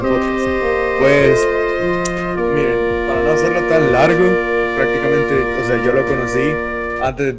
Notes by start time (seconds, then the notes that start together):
0.00 C4 G4 C5 D#5
0.61 A#3
1.17 A3 F4
1.79 F3
2.36 A#3 A#4 D5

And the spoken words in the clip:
un podcast. Pues, miren, para no hacerlo tan largo, prácticamente, o sea, yo lo conocí antes